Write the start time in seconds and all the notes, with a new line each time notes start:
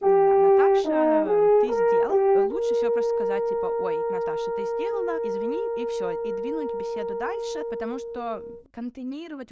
0.01 G4
0.84 D#4
1.26 G#4
1.68 A#4
2.09 G4
2.50 A#4